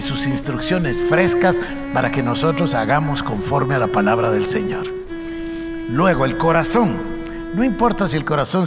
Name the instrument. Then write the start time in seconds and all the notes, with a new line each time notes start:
viola
0.00 C#4
0.43 D#4
0.83 F4
1.66 C#4
3.35 F#4
5.08 E4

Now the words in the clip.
sus instrucciones frescas para que nosotros hagamos conforme a la palabra del Señor. Luego, el corazón. No importa si el corazón